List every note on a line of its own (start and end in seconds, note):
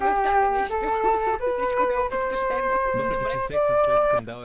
0.00 0.68 G4
0.69 1.39 A4
1.39 2.09 B4
2.10 3.50 C5
3.52 4.19 D5